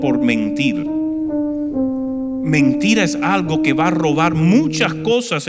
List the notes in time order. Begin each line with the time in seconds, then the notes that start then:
0.00 D4
0.85 D#4
1.28 D4
1.73 C4
2.58 D4
3.46 D#4
4.32 D#3